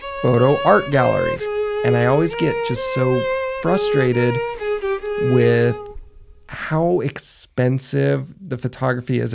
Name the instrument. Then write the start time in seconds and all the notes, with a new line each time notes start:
violin
0.00 C#5
0.92 C5
1.38 G#4
2.29 A#4
2.75 C5
3.65 G#4
4.11 A#4
4.59 G#4
4.81 G4
5.01 G#4